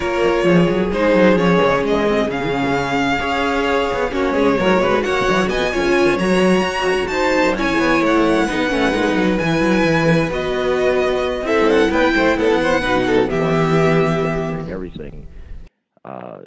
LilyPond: <<
  \new Staff \with { instrumentName = "violin" } { \time 4/4 \tempo 4 = 131 cis''2 c''4 cis''4 | dis''4 f''2.~ | f''4 cis''2 fis''4 | gis''4. ais''2 a''8~ |
a''8 gis''4 fis''2~ fis''8~ | fis''8 gis''2 dis''4.~ | dis''4 e''8 fis''8 g''4 fis''4~ | fis''4 e''2. | }
  \new Staff \with { instrumentName = "violin" } { \time 4/4 ais'4 gis'2.~ | gis'2. cis''4~ | cis''4 fis'8 gis'8 ais'8 b'8 cis''4 | dis''8 cis''2. c''8~ |
c''8 cis''2 b'4.~ | b'1~ | b'4 a'4 b'8 c''8 a'8 c''8 | b'8 a'8 g'2. | }
  \new Staff \with { instrumentName = "viola" } { \time 4/4 f'2 dis'4 cis'4~ | cis'8 c'8 cis'2 gis'4~ | gis'4 cis'4 fis'2~ | fis'8 f'4 fis'2~ fis'8~ |
fis'8 e'2 dis'8 cis'8 dis'8~ | dis'8 e'2 fis'4.~ | fis'4 e'2. | dis'4 b2. | }
  \new Staff \with { instrumentName = "cello" } { \time 4/4 ais4 f8 fis8 gis8 fis8 f8 cis8 | gis4 cis2 cis'4~ | cis'8 b8 ais8 gis8 fis8 gis8 ais8 fis8 | b8 cis'4 fis4 fis'4 dis'8~ |
dis'8 cis'8 b8 a4 b8 a8 gis8 | fis8 e8 fis8 e4 b4.~ | b4 c'4 b8 a8 b4 | b,4 e2. | }
>>